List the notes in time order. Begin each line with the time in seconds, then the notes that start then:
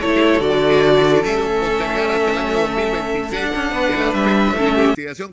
0.00 A3 E4 A4 C#5
0.40 D3 F#4 D5
1.23 A3 C#4 E5
3.31 D4 F#5
3.55 C#4
3.71 B3 B4
3.94 A3
4.13 G3 E5
4.52 A3 C#4 A4
4.75 G4